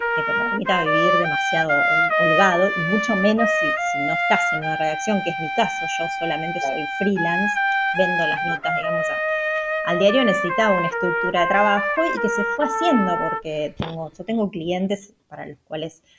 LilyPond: \new Staff \with { instrumentName = "trumpet" } { \time 4/4 \tempo 4 = 143 ais'4. c''8 d''4 g''4 | f''4 dis''4 d''2 | dis''4 f''2 g''4~ | g''1~ |
g''4 gis''4 g''4 gis''4 | g''8 f''8 dis''2. | d''4 c''4 ais'4 c''4 | d''8 c''8 ais'4 a'2 | }